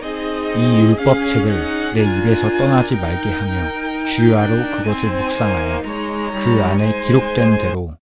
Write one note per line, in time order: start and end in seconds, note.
0.00 0.97 C4
0.00 0.97 D#4
0.00 1.96 G#4
0.00 0.97 D#5
0.97 1.94 C#4
0.97 1.47 C#4
0.97 1.46 F5
1.47 1.93 D#4
1.47 1.97 F#5
1.93 2.91 D4
1.93 2.89 F4
1.93 4.86 A#4
1.93 2.92 G#5
2.91 7.75 D#4
2.91 4.38 D#4
2.91 4.82 G5
4.39 4.86 D4
4.82 5.35 C4
4.82 5.83 C5
4.82 5.79 G#5
5.35 5.84 A#3
5.83 6.32 G#3
5.83 6.80 C#5
5.83 6.77 A#5
6.32 6.79 G3
6.77 7.75 G#3
6.77 7.75 C5
6.77 7.74 G#5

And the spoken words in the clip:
이 율법 책을 내 입에서 떠나지 말게 하며 주야로 그것을 묵상하여 그 안에 기록된 대로